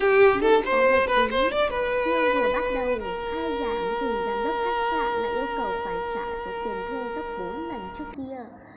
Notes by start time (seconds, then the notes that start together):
0.00 G4
0.41 A4
0.65 C5
1.07 B4
1.31 C5
1.51 D5
1.70 B4
2.98 A#4